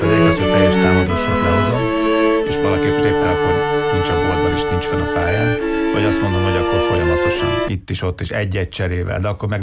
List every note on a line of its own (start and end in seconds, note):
0.00 0.35 E3
0.00 0.35 E4
0.00 0.35 G#4
0.00 0.38 C#5
0.35 1.09 F#3
0.35 0.71 D4
0.35 1.05 A4
0.35 0.72 D5
0.72 1.06 C#4
0.72 1.07 F#5
1.06 1.77 G#3
1.06 1.76 B3
1.06 1.73 B4
1.06 1.72 E5
1.72 2.46 A3
1.72 6.27 A4
1.72 2.42 C#5
1.78 2.43 E4
2.43 4.90 D3
2.43 5.57 D4
2.43 5.25 F#5
4.90 5.59 D4
5.25 5.60 G5
5.59 6.29 C#4
5.59 6.29 E4
5.59 7.68 A5
6.29 6.99 A#3
6.29 7.68 F4
6.29 7.00 D5
6.99 7.34 F4
6.99 7.36 C5
7.36 7.68 E4
7.36 7.68 D5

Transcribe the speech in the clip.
Az egyik az, hogy teljes támadósort lehozom, és valaki most éppen akkor nincs a boltban és nincs fönn a pályán, vagy azt mondom, hogy akkor folyamatosan, itt is, ott is, egy-egy cserével, de akkor meg